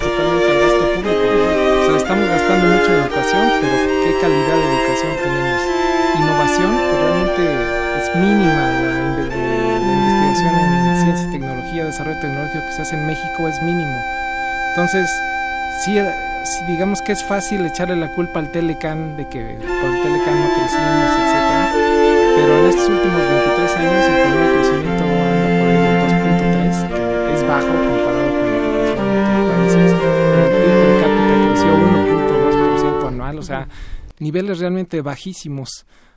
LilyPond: <<
  \new Staff \with { instrumentName = "violin" } { \time 4/4 \tempo 4 = 58 d''4 dis''4 f''4 g''8 gis''16 ais''16~ | ais''4 a''2 g''4~ | g''4 a''2 g''4~ | g''1~ |
g''2. a''4~ | a''2 g''2 | f''2 d''2~ | d''4 c''4 ais'4 a'4 | }
  \new Staff \with { instrumentName = "violin" } { \time 4/4 ais'4 gis'8 g'8 f'4 ais'8 c''8~ | c''2 d''2 | c''1~ | c''1~ |
c''1 | e''4 a'4 d''4 c''8 g'8 | a'2 f'2 | ais'4. a'4 g'4 fis'8 | }
  \new Staff \with { instrumentName = "viola" } { \time 4/4 f'4 dis'4 ais'8 gis'8 g'4~ | g'4 f'2. | e'4 f'2 e'4~ | e'1~ |
e'2. f'4 | e'4 f'2 e'4 | c'2 ais8 c'8 d'4 | g'4. d'2~ d'8 | }
  \new Staff \with { instrumentName = "cello" } { \time 4/4 ais4 c'4 d'4 dis'4 | e'4 f'8 e'8 d'8 c'8 ais4~ | ais4 a8 g8 f4 c'4~ | c'1~ |
c'2. f'8 e'8 | d'8 cis'8 d'8 c'8 ais4 c'4 | f2 ais4. a8 | g8 f8 e8 fis8 g8 g,8 d4 | }
>>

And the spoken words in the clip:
totalmente al gasto público. O sea, estamos gastando mucho en educación, pero ¿qué calidad de educación tenemos? Innovación, pues realmente es mínima la, eh, la investigación en ciencia y tecnología, desarrollo tecnológico que se hace en México es mínimo. Entonces, sí, eh, digamos que es fácil echarle la culpa al Telecan de que por el Telecan no crecimos, etcétera pero en estos últimos 23 años el promedio de crecimiento anda por ahí del 2.3, que es bajo comparado con lo que pasó en otros países. El PIB per cápita creció 1.2% anual, o sea, niveles realmente bajísimos.